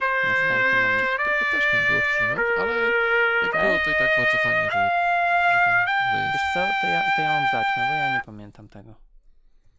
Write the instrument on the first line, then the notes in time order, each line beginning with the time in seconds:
trumpet
0.01 C5
1.18 D5
2.36 A#4
3.52 D#5
4.70 F5
5.86 G5